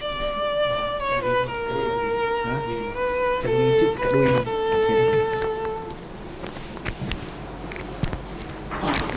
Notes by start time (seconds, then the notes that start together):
0.00 D5
0.99 C#5
1.21 B4
1.47 A#4
2.94 B4
3.46 A4
3.97 B4
4.44 A4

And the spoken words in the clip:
Sekali Ha? Sekali YouTube dekat 2000. Okey dah.